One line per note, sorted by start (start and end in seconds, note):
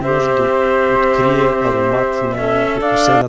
0.00 2.32 C4
0.00 2.35 G4
0.00 2.35 C5
0.00 2.77 E5
2.35 2.81 C#4
2.35 3.22 A4
2.35 2.79 E5
2.80 3.22 D4
2.80 3.22 D5
2.80 3.22 F5